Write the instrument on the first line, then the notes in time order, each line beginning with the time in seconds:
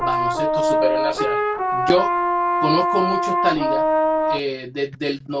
trombone
0.00 F4
0.35 D#4
1.17 G#4
1.58 F#4
1.96 F4
3.59 D#4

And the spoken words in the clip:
baloncesto superior nacional. Yo conozco mucho esta liga eh, desde, el,